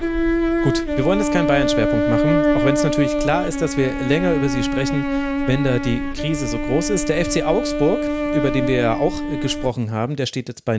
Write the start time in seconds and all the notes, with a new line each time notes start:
0.00 E4
0.86 D4
3.51 C#4
6.16 D4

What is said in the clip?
Gut, wir wollen jetzt keinen Bayern-Schwerpunkt machen, auch wenn es natürlich klar ist, dass wir länger über sie sprechen, wenn da die Krise so groß ist. Der FC Augsburg, über den wir ja auch äh, gesprochen haben, der steht jetzt bei